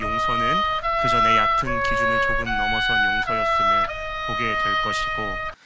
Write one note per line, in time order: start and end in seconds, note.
0.00 0.82 D#5
0.82 1.64 E5
1.65 2.45 C#5
2.45 3.26 F#5
3.26 3.87 E5
3.87 5.52 D#5